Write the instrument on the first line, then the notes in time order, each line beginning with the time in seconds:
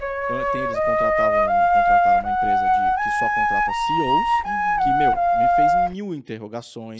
flute
0.00 C#5
0.74 D#5
1.47 F5
2.23 F#5
2.96 G#5
3.68 A#5
4.44 G#5
4.77 F#5
5.15 F5